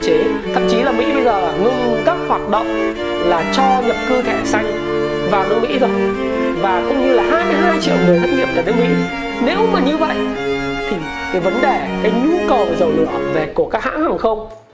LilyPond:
<<
  \new Staff \with { instrumentName = "violin" } { \time 4/4 \tempo 4 = 142 a'4 d''4 cis''4 d''4~ | d''2 cis''4 d''4 | e''8 f''16 g''16 f''4 e''8 d''4.~ | d''2~ d''8 c''4 d''8~ |
d''4. e''4 f''8. g''8.~ | g''8 f''2 dis''4.~ | dis''8 f''4. fis''4 f''4 | dis''2. cis''4 | }
  \new Staff \with { instrumentName = "violin" } { \time 4/4 e'4 a'2.~ | a'2~ a'8 g'8 f'4 | ais'4 a'4 g'8 f'4.~ | f'8 fis'4 g'4. f'4~ |
f'8 ais'2 a'8. ais'16 c''8~ | c''16 ais'16 a'4 ais'2 gis'8~ | gis'2 ais'4 f'4 | ais'4 gis'4. fis'8 f'4 | }
  \new Staff \with { instrumentName = "viola" } { \time 4/4 cis'4 fis'4 e'4 fis'4~ | fis'2 e'4 d'4~ | d'2 cis'4 a4~ | a4. ais4 c'4 ais8~ |
ais8 f'4 g'4 c'8 f'4 | e'8 c'4 cis'2 c'8~ | c'8 cis'2.~ cis'8~ | cis'2 c'4 gis4 | }
  \new Staff \with { instrumentName = "cello" } { \time 4/4 a8 gis8 fis4 a4 d4~ | d2 a4 ais8 a8 | g4 a4 a,4 d4~ | d4. g4 a4 ais8~ |
ais4 a8 g4 f4 c8~ | c8 f4 ais8 gis8 fis4 gis8~ | gis8 cis4 cis'8 ais4 gis4 | fis4 gis4 gis,4 cis4 | }
>>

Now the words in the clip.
chế. Thậm chí là Mỹ bây giờ là ngừng các hoạt động là cho nhập cư thẻ xanh vào nước Mỹ rồi. Và cũng như là 22 triệu người thất nghiệp tại nước Mỹ. Nếu mà như vậy thì cái vấn đề, cái nhu cầu về dầu lửa về của các hãng hàng không